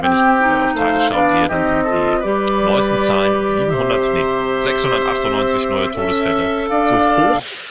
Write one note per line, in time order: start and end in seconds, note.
0.00 0.73 C4
0.00 0.37 C4
0.00 0.75 G4
0.00 0.76 G5
0.40 1.12 D#4
0.73 1.10 A3
0.73 1.10 C5
0.73 1.48 F5
1.10 1.49 B3
1.10 1.49 D4
1.10 1.48 D5
1.48 2.24 C4
1.48 1.86 D#4
1.48 1.83 G4
1.48 2.22 D#5
1.83 2.22 F4
1.83 2.19 A4
2.19 3.72 G3
2.19 5.93 G4
2.19 3.67 B4
2.19 3.69 D5
3.69 5.20 C3
3.69 5.93 C5
3.69 6.66 E5
5.20 5.94 C4
5.93 6.68 C#4
5.93 7.40 A4
5.93 6.69 E5
6.68 7.40 D4
6.68 7.40 D5
6.68 7.40 F5